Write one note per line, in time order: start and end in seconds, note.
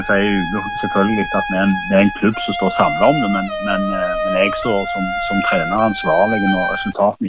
0.00 2.31 G#5
2.33 3.48 F5
3.48 4.62 D#5
4.62 5.77 F5
5.77 6.93 G5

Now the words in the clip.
jeg sier, selvfølgelig at vi er en, vi er en klubb som står samla om det, men, men, eh, men, jeg står som, som trener ansvarlig når resultatene